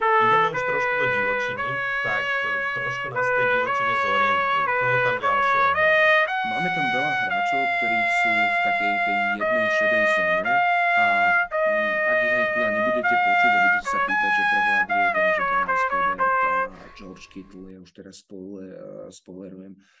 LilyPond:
\new Staff \with { instrumentName = "trumpet" } { \time 4/4 \tempo 4 = 115 a'4 b'2 cis''4~ | cis''2 b'4 cis''4~ | cis''4 b'4 cis''4 dis''4 | fis''2 f''2~ |
f''2 dis''2 | f''2 dis''2~ | dis''4 f''4. cis''8 gis''4~ | gis''8 f''8 dis''8 cis''8 c''8 cis''8 c''4 | }